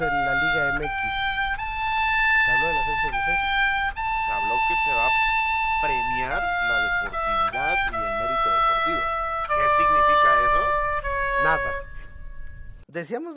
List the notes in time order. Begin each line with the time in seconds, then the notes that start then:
0.00 F5
0.82 G5
1.58 A5
3.12 G5
3.95 A5
6.29 F5
7.12 E5
7.52 G5
7.92 E5
9.48 D5
11.02 C#5